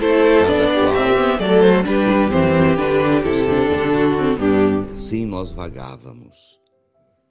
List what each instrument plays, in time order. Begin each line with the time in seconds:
0.00 cello A3, viola E4, violin A4 C5
0.45 cello B3, viola D4, violin D5
0.74 violin G4
0.93 cello C4, viola C4, violin E5
1.16 viola B3
1.39 cello F#3, viola A3, violin A4 D5
1.60 violin C5
1.83 cello G3, viola D4, violin G4 B4
2.30 cello E3, viola C4, violin C5
2.75 cello D3, viola D4, violin B4
3.23 cello C3, viola E4, violin A4
3.49 viola D4
3.68 cello D3
3.92 violin F#4
4.18 viola C4
4.37 cello G2, viola B3, violin D4 G4